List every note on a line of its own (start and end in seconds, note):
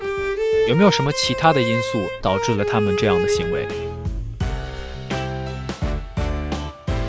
0.00 0.37 G4
0.37 0.72 A4
0.72 1.09 A#4
1.09 2.20 C5
2.25 2.58 A#4
2.58 4.06 G#4